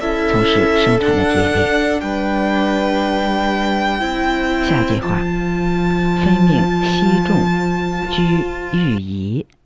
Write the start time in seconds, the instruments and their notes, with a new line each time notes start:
0.00 cello C#4, viola E4, violin A4 E5
0.99 viola D4, cello D4, violin F#5
2.00 cello G3, violin B4 G5
3.99 cello C4, viola E4, violin C5
5.01 cello F3, viola F4, violin A5
8.04 cello F4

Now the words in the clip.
从事生产的节令。下句话。分命西众居御夷，